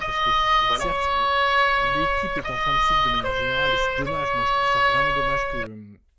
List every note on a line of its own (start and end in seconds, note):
0.00 0.79 D#5
0.79 2.41 C#5
2.44 3.23 D#5
3.23 4.04 C5
4.05 5.66 C#5